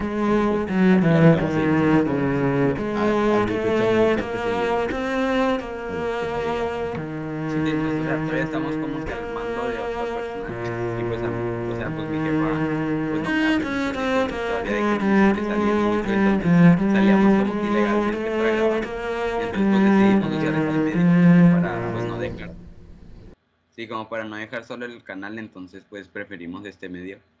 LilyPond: \new Staff \with { instrumentName = "cello" } { \time 4/4 \tempo 4 = 86 gis4 fis8 e8 dis4 cis4 | gis4 a4 ais4 c'4 | ais2 dis2~ | dis4 ais2 ais,4~ |
ais,4 dis2 dis'8 cis'8 | c'8 ais8 gis8 g8 gis4 g8 f8 | g4 gis4 a4 ais4 | g4 dis4 f4 ais,4 | }